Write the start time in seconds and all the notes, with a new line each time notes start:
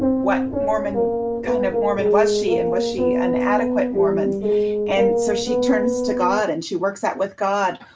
0.00 C4
0.52 C#4
0.94 A#3
1.46 B3
1.72 A#3
1.97 G#3
2.47 A#3
2.97 B3
3.94 G3
4.41 G#3
4.96 A#3
5.46 B3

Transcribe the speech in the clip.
what Mormon kind of Mormon was she and was she an adequate Mormon? And so she turns to God and she works out with God